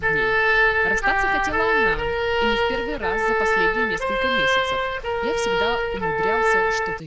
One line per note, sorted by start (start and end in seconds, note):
0.01 1.01 A4
1.02 1.51 G4
1.51 1.97 A4
1.97 2.97 A#4
3.01 4.00 A4
4.00 5.00 C5
5.03 6.00 A#4
6.00 7.00 A4